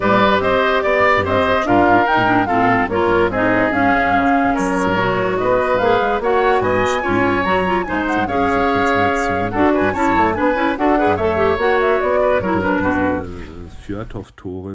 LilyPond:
<<
  \new Staff \with { instrumentName = "flute" } { \time 4/4 \tempo 4 = 145 d''4 dis''4 d''4 dis''4 | f''4 g''4 f''4 cis''4 | dis''4 f''2 cis''4~ | cis''4 dis''4 f''4 fis''4 |
gis''2 ais''4 gis''8 fis''8 | f''2. fis''8 gis''8 | a''4 gis''4 fis''4 e''4 | fis''8 e''8 d''4 cis''8 b'4. | }
  \new Staff \with { instrumentName = "oboe" } { \time 4/4 b'4 c''4 d''4 c''4 | ais'2 a'4 ais'4 | gis'2. ais'4~ | ais'4 b'2 cis''4 |
dis''4 cis''2 c''4 | cis''2. a'8 b'8 | cis''4 b'4 a'8 b'8 cis''4~ | cis''4. b'8 ais'4 fis'4 | }
  \new Staff \with { instrumentName = "clarinet" } { \time 4/4 g'1 | f'4 dis'8 d'8 c'4 f'4 | dis'4 cis'2. | fis'2 gis'4 fis'4~ |
fis'4 f'4 fis'8 f'8 dis'4 | gis'2. fis'4 | e'4 d'8 e'8 fis'8 gis'8 a'8 g'8 | fis'2 e'8 d'4. | }
  \new Staff \with { instrumentName = "bassoon" } { \time 4/4 g4 c'4 b4 c'4 | d'4 dis'4 f'4 ais4 | c'4 cis'4 cis4 fis4~ | fis4 b4 ais8 gis8 ais4 |
b4 cis'4 fis4 gis4 | cis'2. d'4 | cis'8 a8 b8 cis'8 d'4 a4 | ais4 b4 fis4 b,4 | }
>>